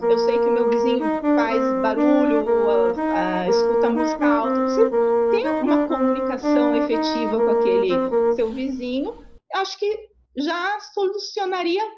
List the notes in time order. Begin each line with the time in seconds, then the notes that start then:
0.00 A#3
0.98 D#4
1.22 D4
1.48 C4
1.95 D4
2.45 A#3
2.95 D#4
3.46 A#3
3.93 D#4
4.18 D4
4.42 C4
4.90 A#3
5.43 D#4
5.65 D4
5.88 C4
6.42 D4
6.90 D#4
7.36 A#3
7.89 C4
8.10 A#3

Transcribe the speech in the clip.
Eu sei que o meu vizinho faz barulho, a, a, escuta música alta, você tem uma comunicação efetiva com aquele seu vizinho, acho que já solucionaria